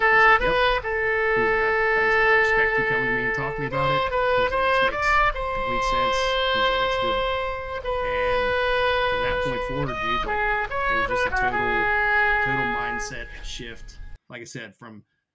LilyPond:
\new Staff \with { instrumentName = "oboe" } { \time 4/4 \tempo 4 = 146 a'4 b'4 a'2~ | a'1~ | a'4 c''4 b'4 c''4 | d''4 c''2.~ |
c''2. b'4~ | b'1 | dis''4 gis'4 cis''4 b'8 fis'8 | gis'1 | }